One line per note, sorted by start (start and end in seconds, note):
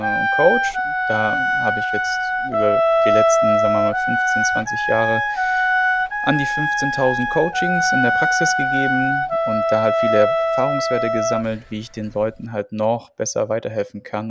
0.00 0.71 G5
0.72 2.51 F#5
2.51 3.91 E5
3.91 4.63 F#5
4.65 5.35 G#5
5.35 6.07 F#5
6.09 7.52 G#5
7.52 9.29 F#5
9.29 11.43 E5